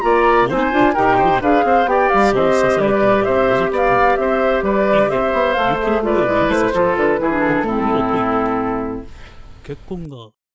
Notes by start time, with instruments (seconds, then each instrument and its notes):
0.00 bassoon A#3, clarinet F4, oboe D5, flute A#5
0.48 bassoon C4, clarinet D#4, oboe C5, flute G#5
0.70 bassoon D4, clarinet F4
0.93 bassoon D#4, clarinet G4, oboe A#4, flute G5
1.18 oboe C5
1.41 bassoon D4, clarinet G#4, oboe B4, flute F5
1.64 bassoon C4, oboe C5
1.85 bassoon B3, clarinet G4, oboe D5, flute G5
2.09 bassoon G3, flute F5
2.34 bassoon C4, oboe C5, flute D#5
2.78 bassoon G3, oboe B4, flute D5
3.24 bassoon C4, oboe C5, flute E5
3.70 bassoon B3, oboe D5, flute F5
4.16 bassoon C4, oboe C5, flute E5
4.62 bassoon G3, oboe B4, flute D5
5.09 bassoon C4, oboe C5, flute E5
5.33 bassoon B3
5.53 bassoon A3, clarinet A4, flute F5
5.80 clarinet G#4, flute E5
6.02 clarinet F4, oboe B4, flute D5
6.25 bassoon G#3, clarinet E4
6.48 bassoon A3, flute C5
6.73 bassoon F3, clarinet F4, oboe A4
6.96 bassoon D3, flute B4
7.19 bassoon E3, clarinet E4, oboe G#4
7.30 clarinet D4
7.40 flute A4
7.64 bassoon A2, clarinet C4, oboe E4